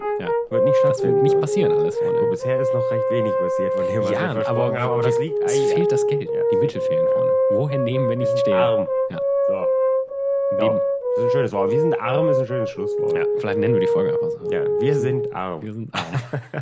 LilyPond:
\new Staff \with { instrumentName = "horn" } { \time 4/4 \tempo 4 = 125 gis'8 ais'8 c''4 g'4 gis'4 | ais'4 c''2.~ | c''4 cis''4 ais'4 gis'4~ | gis'4 ais'4 c''2 |
cis''8 c''8 cis''4. c''8 cis''4 | c''4 cis''2 b'4 | ais'4 c''4 cis''8 gis'4. | ais'2 gis'2 | }